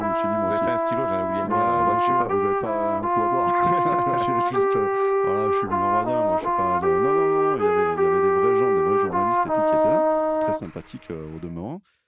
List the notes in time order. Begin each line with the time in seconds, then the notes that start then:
0.00 E4
1.50 F4
2.29 G4
2.65 E4
3.02 F4
4.53 G4
5.70 F4
6.04 D#4
6.43 F4
6.82 G4
7.58 G#4
7.96 G4
9.12 F4
9.47 D#4